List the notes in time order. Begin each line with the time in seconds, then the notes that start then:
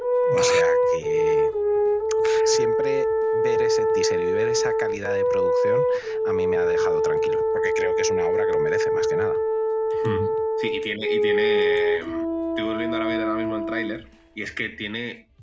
0.00 B4
1.01 A4
1.51 G#4
1.99 A4
5.02 B4
6.03 A4
11.00 G#4
12.01 E4